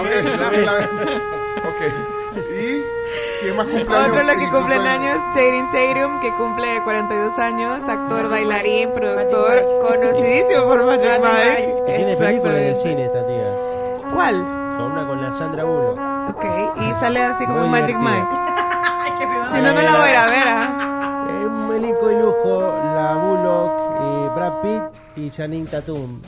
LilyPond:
\new Staff \with { instrumentName = "trombone" } { \time 4/4 \tempo 4 = 77 gis'2. ais'4~ | ais'4 f'2.~ | f'2 cis'4 b4~ | b1~ |
b2 cis'2 | b8 cis'8 dis'8 e'8 fis'4 f'4~ | f'4 dis'4 cis'2 | ais4 dis'2. | }